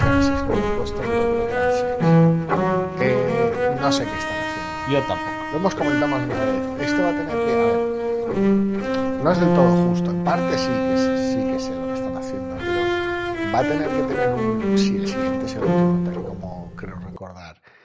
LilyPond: \new Staff \with { instrumentName = "double bass" } { \time 4/4 \tempo 4 = 119 cis'4 gis4 ais4 b4 | e4 fis4 gis8 ais8 b8 cis'8 | dis'2.~ dis'8 d'8~ | d'8 c'4 d'4 ais4.~ |
ais8 g4 c'4 f4.~ | f8 c'2.~ c'8~ | c'4 f'4. e'8 d'8 c'8 | b8 a8 g4 c'4 f4 | }